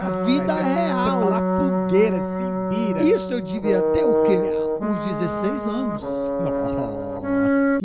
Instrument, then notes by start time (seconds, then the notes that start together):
bassoon
0.01 F#3
3.62 D#3
4.79 G#3
6.00 C#3
7.21 C#4